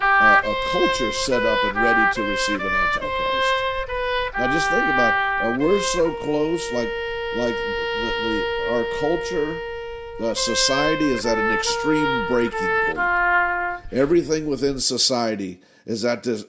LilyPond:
\new Staff \with { instrumentName = "oboe" } { \time 4/4 \tempo 4 = 139 g'4 c''2 b'4 | g'4 c''4 d''4 c''4~ | c''4 b'4 g'2~ | g'4 c''4 ais'2~ |
ais'1~ | ais'1 | c''2 a'4 ais'4~ | ais'4 a'4 f'2 | }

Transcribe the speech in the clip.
uh, a culture set up and ready to receive an antichrist. Now, just think about uh, we're so close, like like the the our culture, uh, society is at an extreme breaking point. Everything within society is at this.